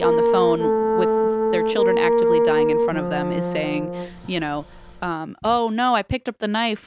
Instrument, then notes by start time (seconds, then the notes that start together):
bassoon
0.00 A#3
0.57 A3
1.74 A#3
2.90 F3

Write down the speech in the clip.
on the phone with their children actively dying in front of them is saying, you know, um, oh no, I picked up the knife.